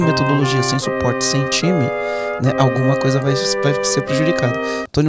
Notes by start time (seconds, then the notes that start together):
0.00 C3 D#4 G4 C5
0.40 F4 D5
0.80 C4 G4 C5 D#5
1.61 B3 G#4 D5 F5
2.43 C4 G4 C5 D#5
3.23 G3 B4 D5
4.05 C4 C5 D#5
4.44 A#4